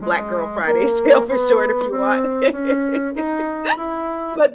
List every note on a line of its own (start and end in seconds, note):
0.00 0.62 G#3
0.65 1.27 A#3
1.28 1.90 B3
1.90 2.51 C4
2.51 3.14 C#4
3.14 3.76 D#4
3.76 4.39 E4